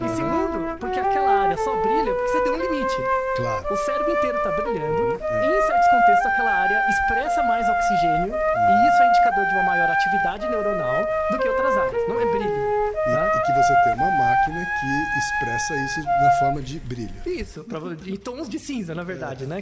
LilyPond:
\new Staff \with { instrumentName = "flute" } { \time 4/4 \tempo 4 = 116 e'4. fis'8 g'4 a'4 | b'4 c''2 d''4~ | d''4 ais'4 dis''4 f''4 | g''2 f''2 |
dis''8 f''4. g''2 | dis''2 c''4 ais'4 | gis'4 dis''4 f''4 g''4 | gis''2. f''4 | }